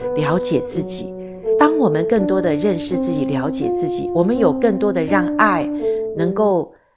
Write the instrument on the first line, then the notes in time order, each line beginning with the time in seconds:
tuba
0.00 B3
0.72 F#3
1.43 A3
2.17 D4
2.90 C4
3.61 F4
4.34 C4
5.07 D4
5.79 A3
6.15 G3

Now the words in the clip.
了解自己。当我们更多的认识自己、了解自己，我们有更多的让爱能够。